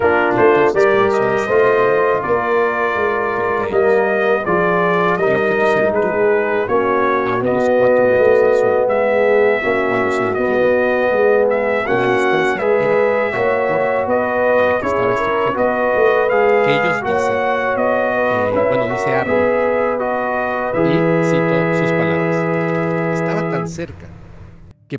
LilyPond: <<
  \new Staff \with { instrumentName = "trumpet" } { \time 4/4 \tempo 4 = 81 ais'8 c''8 d''8 dis''4. d''4~ | d''4 dis''4 d''4 dis''4 | b'4 cis''4 dis''2 | e''2 dis''4. e''8 |
fis''4 e''2 dis''4 | cis''4 dis''4 f''4 fis''4 | dis''4 e''2 dis''4 | e''1 | }
  \new Staff \with { instrumentName = "horn" } { \time 4/4 f'4 ais'4 c''4 ais'4~ | ais'2 gis'4 ais'4 | gis'4 fis'2. | gis'4 fis'2 gis'4 |
fis'4 b'4 cis''4 b'4 | gis'8 ais'8 b'2 cis''4~ | cis''8 b'4 ais'8 b'2~ | b'1 | }
  \new Staff \with { instrumentName = "trombone" } { \time 4/4 d'4 g'4 f'2~ | f'4 ais4 f'4 dis'4~ | dis'4 cis'4 b2~ | b4 cis'4 b2 |
cis'4 gis'4 fis'2 | e'4 fis'4 gis'4 fis'4~ | fis'4 e'8 fis'8 gis'4 fis'4 | gis'1 | }
  \new Staff \with { instrumentName = "tuba" } { \time 4/4 ais8 a8 g4 a4 ais4 | gis4 g4 f4 g4 | gis4 ais4 b4 a4 | gis4 ais4 b4 gis4 |
ais4 gis4 ais4 b4 | cis'4 b8 a8 gis4 ais4 | b4 cis'4 b2 | e1 | }
>>